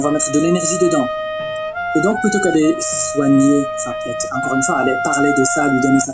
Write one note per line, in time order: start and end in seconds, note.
0.00 1.73 D#5
1.73 2.13 F5
2.13 2.56 F#5
2.60 4.32 D#5
4.32 6.05 F5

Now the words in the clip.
va mettre de l'énergie dedans. Et donc, plutôt qu'aller soigner, enfin, encore une fois, aller parler de ça, lui donner sa